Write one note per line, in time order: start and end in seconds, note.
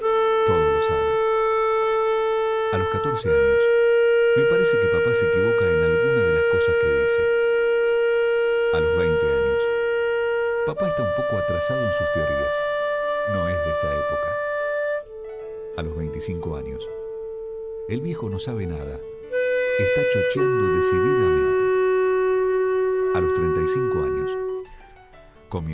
0.00 3.21 A4
3.22 10.72 A#4
10.75 15.03 D5
15.03 19.29 A4
19.29 20.35 B4
20.35 24.64 F#4